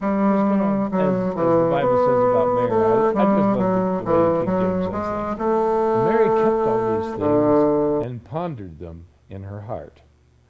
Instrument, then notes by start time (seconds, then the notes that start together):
bassoon
0.00 G3
0.91 F#3
1.34 E3
1.79 B3
2.69 A3
3.13 G3
3.57 F#3
4.05 E3
4.45 F#3
4.91 G#3
5.37 A3
7.19 D3